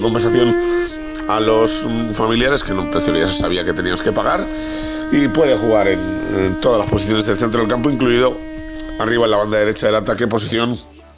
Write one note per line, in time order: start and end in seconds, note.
0.00 0.89 F4
0.89 2.65 D#4
2.66 3.54 D4
3.55 10.14 D#4